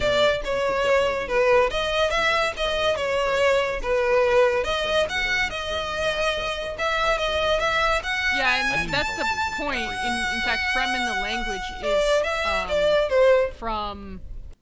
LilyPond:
\new Staff \with { instrumentName = "violin" } { \time 4/4 \tempo 4 = 142 d''4 cis''2 b'4 | dis''4 e''4 dis''4 cis''4~ | cis''4 b'2 dis''4 | fis''4 dis''2. |
e''4 dis''4 e''4 fis''4 | gis''4 a''2 fis''4~ | fis''1 | d''4 e''4 d''4 c''4 | }